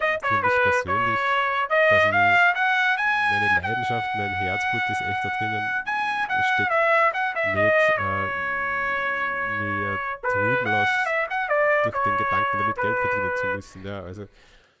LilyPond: \new Staff \with { instrumentName = "trumpet" } { \time 4/4 \tempo 4 = 141 dis''8 cis''8 b'4 cis''2 | dis''4 f''4 fis''4 gis''4~ | gis''8 fis''2.~ fis''8~ | fis''4.~ fis''16 gis''4 fis''4 e''16~ |
e''8. fis''8 e''8 dis''4 cis''4~ cis''16~ | cis''1 | b'4 fis''4 e''8 fis''8 d''4 | cis''2 b'2 | }